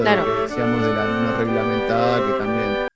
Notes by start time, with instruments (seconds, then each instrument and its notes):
0.00 cello A3, clarinet G4, saxophone C#5, oboe E5
0.48 cello D4, clarinet A4, saxophone D5, oboe F#5
0.98 cello C4
1.45 cello B3, clarinet G4, oboe G5
1.93 cello C4, saxophone C5, oboe E5
2.43 cello B3, saxophone D5, oboe G5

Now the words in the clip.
Claro. de que decíamos de la no reglamentada, que también